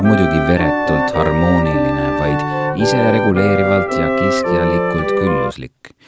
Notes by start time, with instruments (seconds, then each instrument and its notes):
0.00 tuba C4, trombone G4, horn E5, trumpet G5
0.56 tuba D4, trombone F#4, horn D5, trumpet A5
0.85 tuba C4
1.13 tuba A#3, trombone G4, trumpet A#5
1.38 tuba C4
1.64 tuba D4, trumpet A5
2.21 tuba D3, trombone F#4
2.50 horn C5
2.77 tuba G3, trombone D4, horn B4, trumpet G5
3.32 tuba B3, trombone G4, horn D5, trumpet F5
3.87 tuba C4, horn C5, trumpet E5
4.43 tuba F3, trombone A4, trumpet D5
4.96 tuba G3, trombone G4, horn B4
5.25 trombone F4